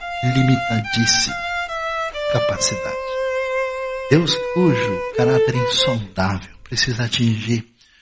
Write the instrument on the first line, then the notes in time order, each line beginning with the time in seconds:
violin
0.00 F5
0.83 G5
1.27 F5
1.68 E5
2.13 D5
2.55 C5
4.27 B4
5.14 A4
5.53 B4
5.76 C5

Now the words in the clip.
limitadíssima capacidade. Deus cujo caráter insondável precisa atingir